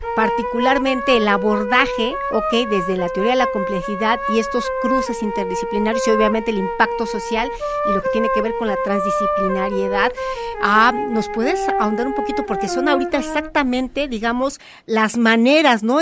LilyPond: \new Staff \with { instrumentName = "flute" } { \time 4/4 \tempo 4 = 142 ais'4 b'4 cis''4 b'4~ | b'4 cis''8 dis''8 cis''4 c''4~ | c''4 cis''2 c''4 | ais'2 c''4 ais'4~ |
ais'2 d''4 c''4 | ais'8 c''8 d''4. c''8 b'4 | c''8 ais'8 gis'2 g'4 | gis'4. g'8 f'4 dis'4 | }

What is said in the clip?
particularmente el abordaje, ok, desde la teoría de la complejidad y estos cruces interdisciplinarios y obviamente el impacto social y lo que tiene que ver con la transdisciplinariedad. Ah, ¿Nos puedes ahondar un poquito? Porque son ahorita exactamente, digamos, las maneras, ¿no?